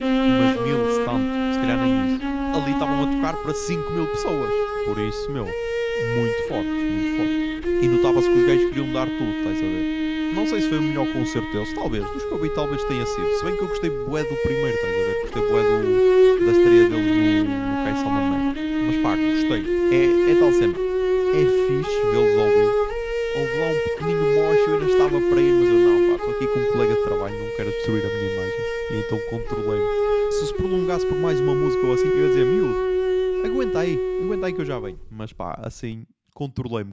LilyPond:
\new Staff \with { instrumentName = "viola" } { \time 4/4 \tempo 4 = 55 c'8 ais8 c'4 cis'4 gis'4~ | gis'4 ais'4 dis'4 f'4 | dis'2. gis'4~ | gis'4 ais'4 gis'8 fis'8 f'8 dis'8 |
cis'4 dis'4 f'4 fis'4 | gis'4 ais'4 gis'8. fis'16 f'4 | gis'4 ais'2 gis'4 | fis'1 | }